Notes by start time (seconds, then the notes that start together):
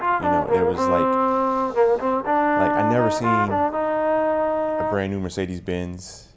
0.00 F4
0.21 D4
0.47 A#3
0.76 C4
1.73 A#3
1.99 C4
2.25 D4
2.97 D#4
3.22 F4
3.50 D4
3.72 D#4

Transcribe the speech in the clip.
You know, there was like, like I never seen a brand new Mercedes Benz.